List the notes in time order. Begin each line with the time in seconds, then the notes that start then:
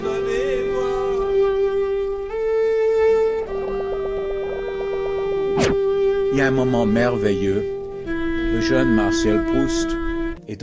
0.00 G4
2.29 A4
3.47 G4
8.05 E4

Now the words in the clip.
ma mémoire des souvenirs. Il y a un moment merveilleux. Le jeune Marcel Proust est